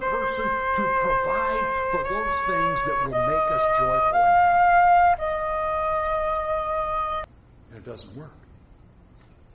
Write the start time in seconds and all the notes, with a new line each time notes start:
0.00 C5
2.04 C#5
3.11 D#5
4.12 F5
5.18 D#5